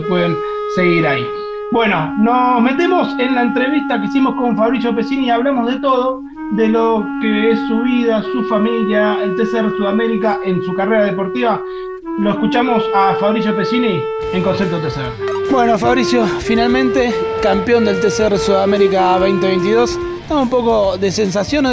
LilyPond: \new Staff \with { instrumentName = "clarinet" } { \time 4/4 \tempo 4 = 95 gis'2. cis'4~ | cis'1~ | cis'2 dis'4 cis'4~ | cis'4 fis'2.~ |
fis'2. e'8 d'8 | a'1 | g'4 f'4 g'4 a'4 | ais'4 a'8 g'8 f'2 | }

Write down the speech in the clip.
lo pueden seguir ahí. Bueno, nos metemos en la entrevista que hicimos con Fabricio Pesini y hablamos de todo, de lo que es su vida, su familia, el TCR Sudamérica en su carrera deportiva. Lo escuchamos a Fabricio Pesini en Concepto TCR. Bueno, Fabricio, finalmente campeón del TCR Sudamérica 2022. Dame un poco de sensaciones